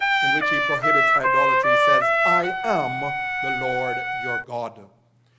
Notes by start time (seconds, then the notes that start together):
0.00 G5
0.41 D5
0.81 E5
1.23 C5
1.63 D5
2.01 E5
2.43 F#5